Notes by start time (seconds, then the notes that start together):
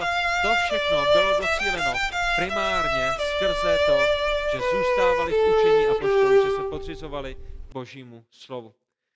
0.00 F5
0.69 D5
1.41 E5
1.59 G5
1.77 F5
1.93 G5
2.11 F5
2.49 E5
3.18 D5
4.59 B4
5.30 A4
6.01 G4